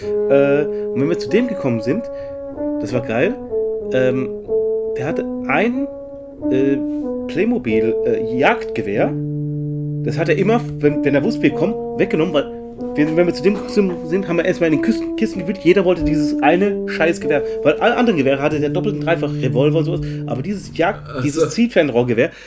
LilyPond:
\new Staff \with { instrumentName = "tuba" } { \time 4/4 \tempo 4 = 94 gis2 cis'2 | d'8 cis'8 b8 a8 gis4 a4 | b4 cis'4 d'4 b4 | a2 d2~ |
d4 d'4 ais2 | b2. e'4 | cis'4 d'4 g4 a4~ | a4 d2. | }